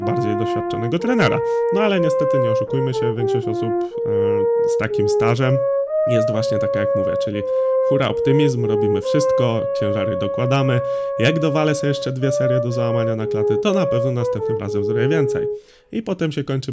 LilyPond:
\new Staff \with { instrumentName = "horn" } { \time 4/4 \tempo 4 = 123 f'2 ais'2 | c''4. ais'8 a'8 g'8 f'4 | ais'2 gis'4 cis''4 | dis''4 cis''2 c''4~ |
c''8 ais'4 gis'4 c''4 cis''8~ | cis''1~ | cis''4 d''4 cis''4 gis'4 | cis''4 b'8 a'8 gis'2 | }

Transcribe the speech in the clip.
bardziej doświadczonego trenera. No ale niestety nie oszukujmy się, większość osób e, z takim stażem jest właśnie taka, jak mówię, czyli hura optymizm, robimy wszystko, ciężary dokładamy. Jak dowalę sobie jeszcze dwie serie do załamania na klaty, to na pewno następnym razem zrobię więcej. I potem się kończy